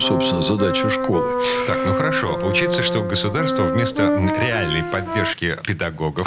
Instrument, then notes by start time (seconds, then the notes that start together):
bassoon
0.00 C3
0.57 C4
1.11 B3
1.66 C4
2.23 F3
3.35 C4
3.95 D4
4.22 D#4
4.49 F4
5.05 E4